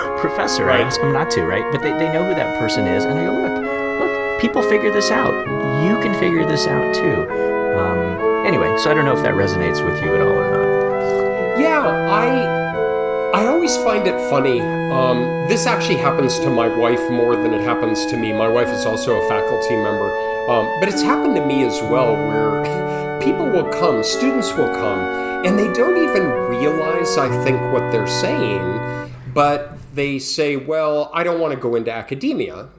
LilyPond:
<<
  \new Staff \with { instrumentName = "trumpet" } { \time 4/4 \tempo 4 = 66 cis''2 fis''2 | e''4 dis''4 cis''4 dis''4 | b'4 cis''4 d''2 | e''4 g''4 fis''2 |
gis''1~ | gis''4 a''2 fis''4~ | fis''2 e''4 fis''4 | d''4 cis''4 b'2 | }
  \new Staff \with { instrumentName = "horn" } { \time 4/4 gis'4 ais'2 gis'4~ | gis'4. fis'8 e'4 fis'4 | e'2 fis'4 g'4~ | g'8 a'8 b'4 c''4 b'4~ |
b'1 | cis''2. a'4~ | a'2~ a'8 g'8 fis'4~ | fis'1 | }
  \new Staff \with { instrumentName = "trombone" } { \time 4/4 f'2 dis'2 | cis'4 c'4 gis4 a4 | b4 a2 b4~ | b4 e'2 dis'4 |
e'1~ | e'2. d'4~ | d'2~ d'8 cis'4.~ | cis'8 b4 ais8 d'2 | }
  \new Staff \with { instrumentName = "tuba" } { \time 4/4 cis'8 c'8 ais4 dis'4 c'4 | cis'4 gis4 cis4 fis4 | gis4 a4 d4 g4~ | g8 fis8 e4 a4 b4 |
e2 e'4 dis'4 | cis'8 b8 a2 d'4 | d4 fis8 g8 a4 ais4 | b4 fis4 b,2 | }
>>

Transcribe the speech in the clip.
professor. Right. I ask them not to, right? But they, they know who that person is. And I go, look, look, people figure this out. You can figure this out too. Um, anyway, so I don't know if that resonates with you at all or not. Yeah, I I always find it funny. Um, this actually happens to my wife more than it happens to me. My wife is also a faculty member, um, but it's happened to me as well where people will come, students will come, and they don't even realize, I think, what they're saying, but they say, Well, I don't want to go into academia.